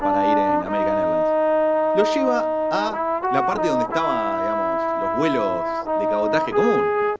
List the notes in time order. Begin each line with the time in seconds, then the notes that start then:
0.00 D4
0.66 D#4
2.92 E4
3.22 F#4
3.56 D#4
3.91 E4
5.85 D#4
6.52 G#4